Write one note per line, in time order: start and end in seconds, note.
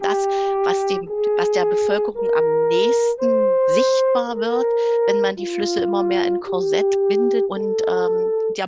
0.00 1.06 G4
1.06 2.13 G#4
2.15 3.18 A#4
3.18 4.25 C5
4.28 5.35 A#4
5.37 6.44 F4
6.45 7.52 G4
7.52 8.59 A4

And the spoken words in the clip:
das, was dem, was der Bevölkerung am nächsten sichtbar wird, wenn man die Flüsse immer mehr in Korsett bindet und ähm, der